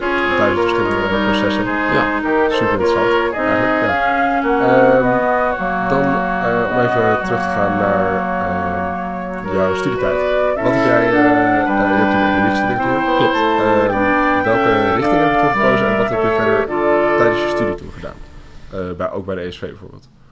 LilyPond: <<
  \new Staff \with { instrumentName = "flute" } { \time 4/4 \tempo 4 = 108 cis''2. c''4 | ais'8 c''8 cis''4 dis''4 f''4 | fis''4 dis''4 cis''2 | dis''4 cis''2.~ |
cis''2 d''4 e''4 | fis''4 g''2. | a''4 g''2 f''4 | e''2 d''2 | }
  \new Staff \with { instrumentName = "oboe" } { \time 4/4 gis'4 ais'2 gis'4 | g'8 a'8 ais'4 gis'2 | fis'1~ | fis'1~ |
fis'4 ais'4 b'4 a'4~ | a'4 b'2 c''4~ | c''4 d''4 e''4 d''4~ | d''4 cis''4 a'2 | }
  \new Staff \with { instrumentName = "clarinet" } { \time 4/4 f'2 dis'2~ | dis'4 f'4 dis'4 cis'4~ | cis'4 b4 ais2 | b4 ais2.~ |
ais4 fis'2 e'4 | d'2. e'4~ | e'4 d'4 a'2 | ais'4 a'8 g'8 f'2 | }
  \new Staff \with { instrumentName = "bassoon" } { \time 4/4 cis'8 c'8 ais8 gis8 g4 gis4 | dis4 ais4 c'4 cis'4 | ais4 b4 fis2 | cis8 b,8 fis2.~ |
fis2 b4 cis'4 | d'4 g2 c'8 b8 | a4 b4 cis'4 d'4 | g4 a4 d2 | }
>>